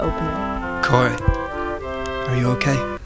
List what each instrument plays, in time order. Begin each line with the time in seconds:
0.00 bassoon A3, clarinet C4, oboe E4, flute A4
0.32 bassoon G3
0.60 bassoon F3, oboe F4
0.90 clarinet D4, flute B4
1.18 bassoon E3, clarinet E4, oboe G4, flute C5
1.48 bassoon D3, clarinet F4, flute D5
1.77 bassoon C3, clarinet G4, oboe C5, flute E5
2.42 bassoon G3, oboe B4, flute D5
2.69 clarinet F4